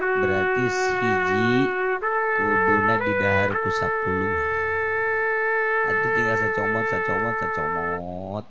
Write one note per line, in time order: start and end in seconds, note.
0.00 2.00 F#4
2.02 3.00 A4
3.00 3.50 B4
3.53 8.00 A4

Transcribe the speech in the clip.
Berarti hiji kuduna didahar ku 10 atuh tinggal sacomot sacomot sacomot comot.